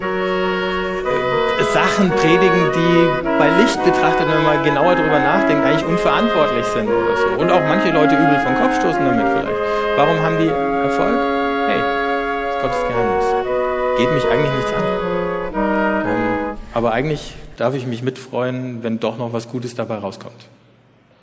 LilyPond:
<<
  \new Staff \with { instrumentName = "flute" } { \time 4/4 \tempo 4 = 116 cis''2 dis''4 e''4 | fis''4 dis''4~ dis''16 e''4 fis''8.~ | fis''16 gis''4. fis''8 e''4 dis''8.~ | dis''4~ dis''16 cis''4 dis''4 f''8.~ |
f''16 fis''4 f''4 dis''4.~ dis''16~ | dis''16 f''2.~ f''8.~ | f''4 fis''4 dis''2~ | dis''4 cis''4 dis''4 b'4 | }
  \new Staff \with { instrumentName = "oboe" } { \time 4/4 ais'2 b'2 | cis''4~ cis''16 b'4 ais'4 b'8.~ | b'4~ b'16 gis'4. ais'8 c''8.~ | c''4~ c''16 ais'4 gis'4.~ gis'16~ |
gis'4.~ gis'16 ais'8 c''4.~ c''16~ | c''16 cis''2.~ cis''8.~ | cis''2 b'2~ | b'2 ais'4 gis'4 | }
  \new Staff \with { instrumentName = "clarinet" } { \time 4/4 fis'2. gis'4 | fis'2~ fis'16 e'4 fis'8.~ | fis'16 e'4 dis'4 e'4 gis'8.~ | gis'4~ gis'16 f'8 fis'8 f'8 dis'8 cis'8.~ |
cis'16 dis'4 f'8 g'8 gis'4.~ gis'16~ | gis'1~ | gis'4 fis'2. | gis'2 dis'2 | }
  \new Staff \with { instrumentName = "bassoon" } { \time 4/4 fis2 b8 ais8 gis4 | ais4~ ais16 b4 cis'4 dis'8.~ | dis'16 e'4 c'4 cis'4 gis8.~ | gis4~ gis16 ais4 c'4 cis'8.~ |
cis'16 c'4 cis'4 gis4.~ gis16~ | gis16 cis'2.~ cis'8.~ | cis'8 b8 ais4 b4. ais8 | gis8 fis8 f4 g4 gis4 | }
>>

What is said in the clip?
Sachen predigen, die bei Licht betrachtet, wenn man genauer darüber nachdenkt, eigentlich unverantwortlich sind oder so. Und auch manche Leute übel vom Kopf stoßen damit vielleicht. Warum haben die Erfolg? Hey, das ist Gottes Geheimnis. Geht mich eigentlich nichts an. Ähm, aber eigentlich darf ich mich mitfreuen, wenn doch noch was Gutes dabei rauskommt.